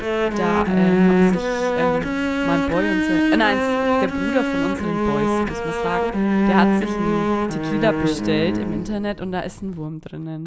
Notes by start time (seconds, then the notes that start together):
0.00 A3
0.32 G#3
0.66 F#3
1.33 B3
2.03 C#4
2.72 D#4
3.41 C4
4.09 C#4
4.79 G#3
5.49 A#3
6.13 G3
6.83 G#3
7.49 D#3
8.18 G#2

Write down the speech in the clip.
da äh, haben sich ähm, mein Boy und sein, äh, nein, der Bruder von unseren Boys, muss man sagen, der hat sich ein Tequila bestellt im Internet und da ist ein Wurm drinnen.